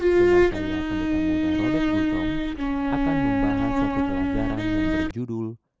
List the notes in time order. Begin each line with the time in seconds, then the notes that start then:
0.00 F4
0.53 D#4
2.56 C#4
4.57 D#4